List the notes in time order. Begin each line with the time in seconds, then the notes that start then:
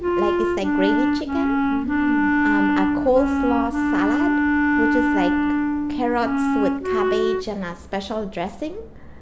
0.00 F4
0.60 D4
1.24 C#4
1.85 D4
3.11 C#4
3.70 D4
6.19 C#4
6.80 F#4